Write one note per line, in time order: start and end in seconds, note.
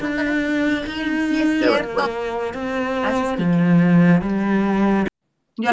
0.00 0.85 D4
0.86 1.69 D#4
1.69 2.54 A#3
2.54 3.38 C4
3.38 4.21 F3
4.21 5.06 G3